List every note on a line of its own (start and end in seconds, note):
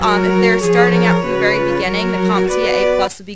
0.00 0.61 F#3
0.00 0.60 F#4
0.00 0.60 A#4
0.00 2.47 C#5
0.60 1.23 F3
0.60 0.91 G#4
0.60 1.22 G#4
0.91 1.22 A#4
1.22 1.85 C#3
1.22 1.55 F#4
1.22 1.84 B4
1.56 1.85 F4
1.85 2.47 F#3
1.85 3.07 F#4
1.85 2.47 A#4
2.47 3.07 B3
2.47 3.07 B4
2.47 3.07 D5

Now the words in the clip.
Um, if they're starting out from the very beginning, the CompTIA A Plus would be